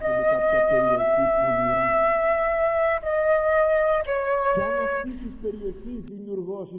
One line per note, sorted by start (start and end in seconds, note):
0.00 0.97 D#5
0.97 3.00 E5
3.02 4.04 D#5
4.05 5.07 C#5